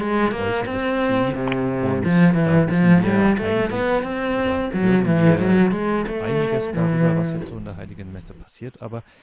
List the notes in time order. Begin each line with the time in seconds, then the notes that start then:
0.00 G#3
0.31 A#3
0.65 C4
1.34 C3
2.04 F3
2.34 E3
2.70 F3
3.03 G3
3.37 A3
3.70 B3
4.03 C4
4.73 F#3
5.05 E3
5.39 F#3
5.71 G#3
6.07 A3
6.73 E3